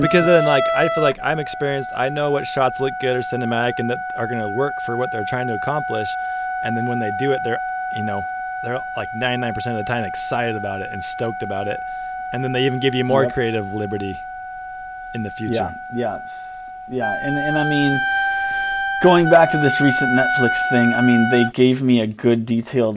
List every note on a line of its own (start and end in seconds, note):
0.00 1.13 E5
1.14 16.99 F#5
17.00 19.23 G5
19.23 21.49 F#5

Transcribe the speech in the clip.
because then, like I feel like I'm experienced. I know what shots look good or cinematic and that are going to work for what they're trying to accomplish. And then when they do it, they're you know they're like 99% of the time excited about it and stoked about it. And then they even give you more yep. creative liberty in the future. Yeah, yeah, yeah. And and I mean going back to this recent Netflix thing, I mean, they gave me a good detailed